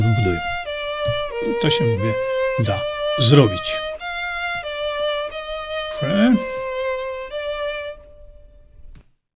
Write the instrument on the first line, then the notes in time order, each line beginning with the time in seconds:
violin
0.00 F5
0.65 D5
1.30 A#4
1.97 C5
2.64 D5
3.28 D#5
3.99 F5
4.63 D5
5.31 D#5
5.96 D5
6.32 C5
7.30 D5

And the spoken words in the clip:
wybudują. To się, mówię, da zrobić. Proszę.